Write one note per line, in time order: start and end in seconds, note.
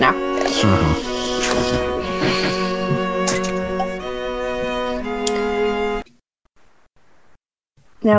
0.00 1.03 A#3
0.00 1.01 C#4
0.00 0.51 F#4
0.00 1.00 C#5
0.55 1.03 E4
1.01 2.01 B3
1.01 2.02 B3
1.01 5.03 F#4
1.01 2.03 D#5
2.01 4.02 F#3
2.01 4.01 A#3
2.01 3.99 C#5
3.99 4.99 B3
3.99 6.02 B3
3.99 4.99 D#5
4.99 5.99 G#3
4.99 6.02 G#4
4.99 6.02 F5